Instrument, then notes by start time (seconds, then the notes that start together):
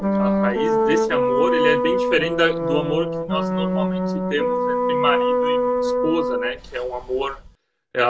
bassoon
0.00 G3
0.53 A3
1.08 B3
2.17 E3
3.27 F#3
4.36 B3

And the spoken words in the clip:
a raiz desse amor, ele é bem diferente da, do amor que nós normalmente temos entre marido e esposa, né? Que é um amor